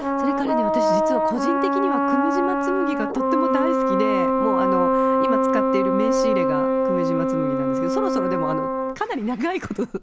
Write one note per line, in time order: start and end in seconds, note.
0.00 0.45 C#4
0.46 1.35 D#4
1.35 3.14 C#4
3.15 8.98 C4